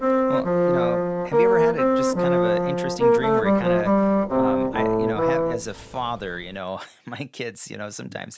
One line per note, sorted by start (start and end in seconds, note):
0.00 0.43 C4
0.44 1.29 F3
1.31 1.73 A#3
1.76 2.14 C4
2.14 2.98 F3
2.98 3.20 A#3
3.21 3.42 A3
3.43 3.62 G3
3.62 3.83 F3
3.84 4.26 G3
4.28 4.71 C3
4.72 5.15 A2
5.15 5.57 E3